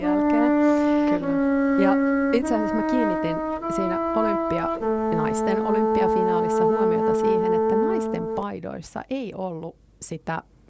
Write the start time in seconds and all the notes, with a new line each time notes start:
0.00 D4
1.20 C#4
2.41 D#4
3.60 E4
4.79 A3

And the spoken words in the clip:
joo. jälkeen. Kyllä. Ja itse asiassa mä kiinnitin siinä olympia, naisten olympiafinaalissa huomiota siihen, että naisten paidoissa ei ollut sitä